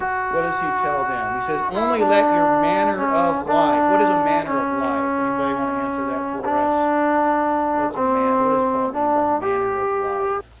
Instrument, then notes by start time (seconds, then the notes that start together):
trombone
0.00 F#4
1.74 E4
1.99 D4
2.96 C#4
3.47 D4
4.44 C#4
6.44 D4
7.95 C4
8.93 D4
9.41 G4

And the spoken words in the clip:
what does he tell them? He says, "Only let your manner of life." What is a manner of life? Anybody want to answer that for us? What's a man? What does Paul mean by manner of life?